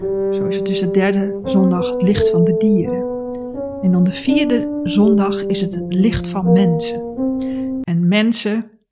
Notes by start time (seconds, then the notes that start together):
0.00 G3
1.44 C4
1.77 B3
2.14 A3
2.84 B3
3.54 C#4
4.28 D4
5.00 G3
5.72 F3
6.44 A#3
7.16 C4